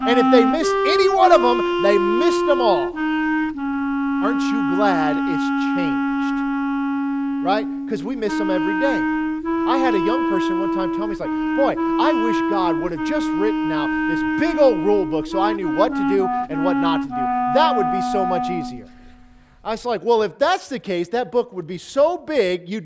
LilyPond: \new Staff \with { instrumentName = "clarinet" } { \time 4/4 \tempo 4 = 102 c'4 g'4 f'2~ | f'4 dis'4 cis'2~ | cis'1~ | cis'2 dis'2 |
e'2. dis'4 | e'2 dis'2~ | dis'2 e'8 dis'8 cis'8 b8 | cis'4 b2. | }